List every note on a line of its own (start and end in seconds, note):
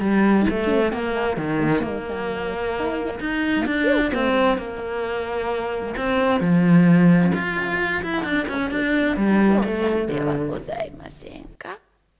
0.00 0.46 G3
0.49 0.92 A3
0.92 1.37 A#3
1.37 1.82 D#3
1.82 3.19 A#3
3.19 3.65 D#4
3.65 4.11 D4
4.14 4.57 C4
4.57 5.95 A#3
5.96 6.40 C4
6.40 7.32 F3
7.33 8.02 F4
8.03 8.23 E4
8.23 8.46 D4
8.48 8.70 C#4
8.70 9.16 D4
9.16 9.62 G3
9.63 10.08 A3
10.08 10.53 D3